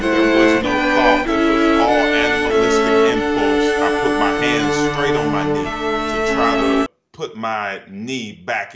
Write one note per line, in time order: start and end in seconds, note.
0.00 0.62 A3
0.00 0.61 E4
0.00 0.63 C5
0.00 0.62 F#5
0.61 1.24 B3
0.61 1.24 D4
0.61 1.25 B4
0.61 1.26 G5
1.24 1.87 C#4
1.24 1.87 E4
1.24 6.56 A4
1.24 1.87 E5
1.87 2.50 D4
1.87 2.49 F#5
2.49 3.12 A3
2.49 3.12 C#4
2.49 3.12 E5
3.12 4.37 D4
3.12 6.25 D4
3.12 5.64 F#5
4.39 5.64 D3
5.64 6.86 A3
5.64 6.86 E5
6.27 6.86 C#4
6.56 6.86 G4